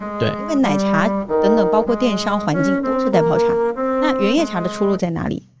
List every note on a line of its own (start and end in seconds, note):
0.00 0.60 G#3
0.62 1.25 G3
1.28 1.86 D#3
1.86 2.48 G#3
2.52 2.82 C#4
2.82 3.11 C4
3.11 3.74 A#3
3.74 4.36 C4
4.36 4.98 G#3